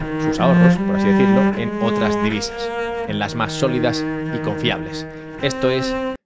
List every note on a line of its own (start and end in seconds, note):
0.00 0.38 D#3
0.38 0.76 F3
0.76 1.53 G3
1.54 2.31 G#3
2.32 3.08 A#3
3.08 5.38 D#3
5.40 6.16 C4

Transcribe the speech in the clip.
sus ahorros, por así decirlo, en otras divisas, en las más sólidas y confiables. Esto es